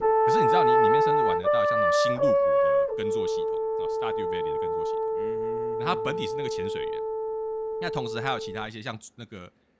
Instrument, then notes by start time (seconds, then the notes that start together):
horn
0.00 A4
1.44 D5
2.18 C#5
2.88 A4